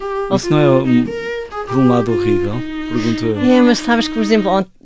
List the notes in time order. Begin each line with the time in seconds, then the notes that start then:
0.00 G4
0.43 F4
0.84 D#4
1.06 A#4
1.51 G#4
1.67 G4
2.07 F4
2.52 D#4
3.34 D4
3.77 D#4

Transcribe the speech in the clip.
Isso não é, por um lado, horrível? Pergunto eu. É, mas sabes que, por exemplo, ontem,